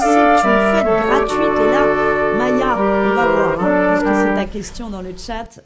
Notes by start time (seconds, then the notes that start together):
0.00 D4 A4 D5 F5
0.42 G3 A#4 E5
0.84 A3 A4 C#5
1.07 G4 D5
1.26 D3 F#4 A4
2.74 G3 G4 A#4
3.15 E3 C5
3.57 F#3 D4 A4 D5
3.99 G3 G4 A#4